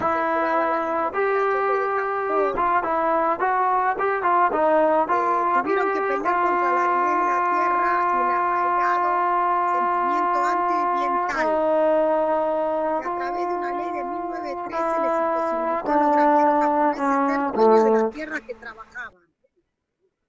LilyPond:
\new Staff \with { instrumentName = "trombone" } { \time 4/4 \tempo 4 = 106 e'2 g'2~ | g'8 f'8 e'4 fis'4 g'8 f'8 | dis'4 f'4 g'4 f'4~ | f'1~ |
f'1 | dis'2. f'4~ | f'2 e'2 | d'2 cis'4 a4 | }